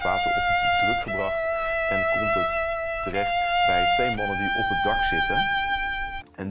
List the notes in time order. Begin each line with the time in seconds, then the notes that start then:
0.00 F5
1.07 E5
3.13 F5
4.17 G5